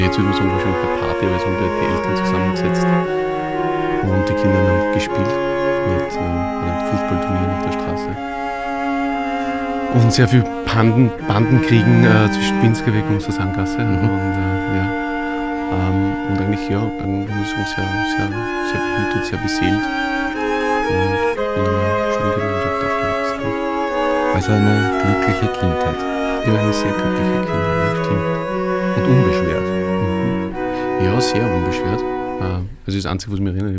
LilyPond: <<
  \new Staff \with { instrumentName = "violin" } { \time 4/4 \tempo 4 = 59 cis''1 | c''4 cis''4 dis''2 | f''2. g''4~ | g''4 f''2.~ |
f''4 g''4 gis''4 g''4 | gis''4 dis''4 e''4 cis''4 | fis''8 e''8 dis''2 e''8 cis''8~ | cis''2 b'2 | }
  \new Staff \with { instrumentName = "flute" } { \time 4/4 gis'4 ais'4. gis'8 fis'4 | gis'1~ | gis'2 ais'2~ | ais'1~ |
ais'1 | gis'8 ais'8 c''4 cis''4 gis'4 | fis'2 b'2~ | b'4 ais'4 fis'2 | }
  \new Staff \with { instrumentName = "clarinet" } { \time 4/4 f'2 fis'4. f'8 | dis'4 f'4 c'2 | cis'2. dis'4~ | dis'4 d'2.~ |
d'4 dis'4 f'4 dis'4~ | dis'4 gis'2 e'8 dis'8 | cis'4 b8 cis'8 dis'4 gis'4 | fis'4. e'8 dis'2 | }
  \new Staff \with { instrumentName = "cello" } { \time 4/4 cis'8 b8 ais8 gis8 fis8 f8 dis4 | gis4 cis4 gis2 | cis'4 c'4 ais4 dis8 f8 | g8 dis8 ais2.~ |
ais4 dis'4 d'4 dis'8 cis'8 | c'8 ais8 gis4 cis'4. b8 | ais4 b8 ais8 gis8 fis8 e4 | fis4 fis,4 b,2 | }
>>